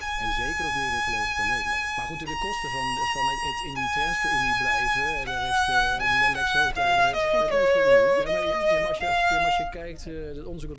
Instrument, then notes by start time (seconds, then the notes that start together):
violin
0.00 G#5
2.26 A#5
3.75 G#5
5.26 F#5
6.00 G#5
6.34 F#5
6.75 F5
7.13 D#5
7.50 C#5
8.25 D#5
8.99 F5